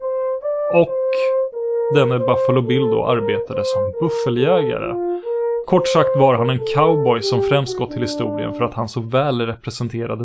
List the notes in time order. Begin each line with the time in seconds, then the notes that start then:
0.00 C5
0.41 D5
0.86 C5
1.52 A#4
2.17 C5
2.63 A4
3.04 A#4
3.50 C5
3.93 A#4
4.36 A4
4.81 F4
5.22 A#4
5.68 C5
6.34 A#4
6.58 A4
7.19 G4
7.65 F#4
7.88 D4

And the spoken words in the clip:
Och denne Buffalo Bill då arbetade som buffeljägare. Kort sagt var han en cowboy som främst gått till historien för att han så väl representerade